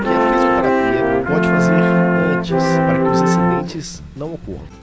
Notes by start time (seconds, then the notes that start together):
0.00 A3 C4 F4 A4
0.34 A#3
0.62 C4 E4 G4
0.95 C3 A#3
1.24 F3 A3 C4 F4
2.47 E3 C4 G4
3.04 F3 A4
3.36 F4